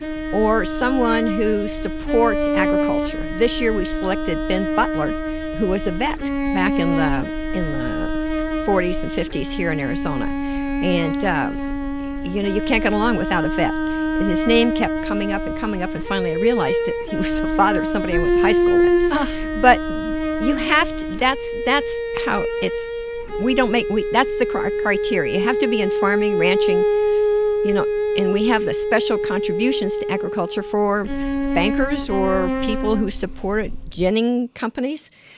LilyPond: \new Staff \with { instrumentName = "viola" } { \time 4/4 \tempo 4 = 58 dis'2 d'4 dis'4~ | dis'2 cis'4 dis'4~ | dis'4 cis'2. | dis'2.~ dis'8 ais'8~ |
ais'8 dis'4 f'4 dis'4.~ | dis'8 ais'2 gis'4.~ | gis'1~ | gis'2 cis'4 c'4 | }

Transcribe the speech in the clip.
or someone who supports agriculture. This year, we selected Ben Butler, who was a vet back in the in the 40s and 50s here in Arizona, and um, you know you can't get along without a vet. As His name kept coming up and coming up, and finally I realized that he was the father of somebody I went to high school with. But you have to. That's that's how it's. We don't make. We that's the criteria. You have to be in farming, ranching, you know, and we have the special contributions to agriculture for bankers or people who support ginning companies.